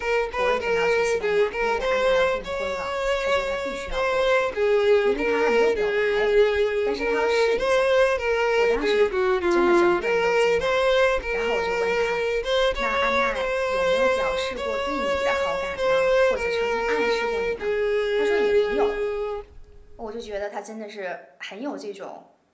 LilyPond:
\new Staff \with { instrumentName = "violin" } { \time 4/4 \tempo 4 = 99 ais'8 b'8 ais'4 gis'8 ais'8 c''4 | cis''2~ cis''8 c''4 gis'8~ | gis'8 ais'4 gis'2 ais'8~ | ais'8 c''4 ais'4 gis'8 fis'8 f'8~ |
f'8 ais'4 c''4 ais'4.~ | ais'8 c''8 cis''4 c''2 | cis''2 c''4 ais'4~ | ais'4 gis'2. | }